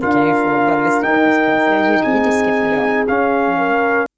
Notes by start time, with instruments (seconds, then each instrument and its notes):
0.00 tuba D4, trombone F4, horn A#4, trumpet F5
1.01 tuba D#4, trombone D#4, trumpet G5
2.03 tuba C4, horn G#4, trumpet G#5
3.07 tuba C#4, trombone C#4, trumpet F5
3.57 horn A#4